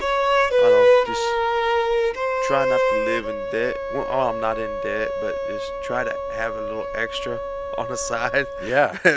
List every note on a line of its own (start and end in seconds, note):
0.00 0.51 C#5
0.51 1.05 B4
1.05 2.14 A#4
2.15 3.22 C5
3.22 8.67 C#5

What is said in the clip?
I don't know. Just try not to live in debt. Well, oh, I'm not in debt, but just try to have a little extra on the side. Yeah,